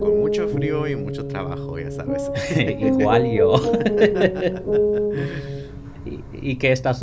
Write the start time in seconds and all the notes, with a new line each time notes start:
0.00 G#3
0.52 C#3
2.06 C#4
2.81 C4
3.09 A#3
3.35 A3
3.63 A#3
3.88 G#3
4.12 F#3
4.66 G#3
5.14 C#3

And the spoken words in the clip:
con mucho frío y mucho trabajo, ya sabes. Igual yo. ¿Y, qué estás